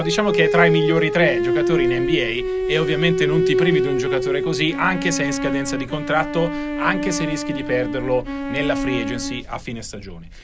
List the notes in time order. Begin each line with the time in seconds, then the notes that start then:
0.00 G#4
1.18 F4
2.35 F#4
4.68 C#4
5.89 D4
8.24 C#4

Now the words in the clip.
diciamo che è tra i migliori tre giocatori in NBA e ovviamente non ti privi di un giocatore così, anche se è in scadenza di contratto, anche se rischi di perderlo nella free agency a fine stagione.